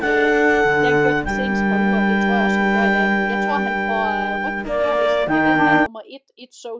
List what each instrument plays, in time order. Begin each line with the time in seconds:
0.00 cello D4, saxophone D4, horn A4, clarinet F#5
0.64 cello D3
1.24 cello G3, horn A#4, clarinet G5
4.65 cello A#3, clarinet D5
5.26 cello D#3, saxophone D#4, clarinet G5
5.56 saxophone D4